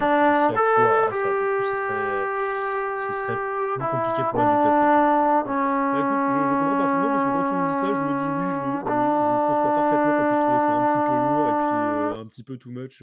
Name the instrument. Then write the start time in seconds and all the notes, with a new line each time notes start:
trombone
0.00 D4
0.55 A4
1.10 G4
3.80 E4
4.36 D4
5.45 C#4
8.88 D4